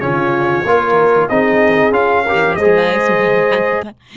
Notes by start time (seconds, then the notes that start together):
0.00 C#3 C#4 F4 C#5
0.64 A#3 F4 A#4
1.28 C4 D#4 G#4 D#5
1.91 C#4 F4 F5
2.24 G4 A#4
2.55 G#3 G#4 C5 D#5